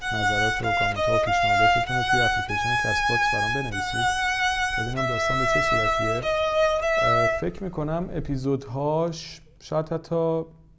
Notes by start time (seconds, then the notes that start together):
0.00 F#5
0.63 F5
0.95 D#5
1.26 F5
1.86 F#5
2.48 G#5
3.71 F#5
4.96 E5
6.22 D#5
6.82 E5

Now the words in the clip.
نظرات و کامنت ها و پیشنهاداتتون رو توی اپلیکیشن Castbox برام بنویسید. تا ببینم داستان به چه صورتیه. فکر می‌کنم اپیزودهاش شاید حتی